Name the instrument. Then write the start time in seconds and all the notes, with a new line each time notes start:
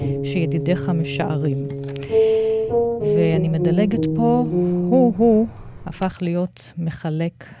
tuba
0.00 C#3
2.09 A3
2.69 A#3
2.99 G#3
3.32 F#3
3.58 F3
3.93 D#3
4.50 F3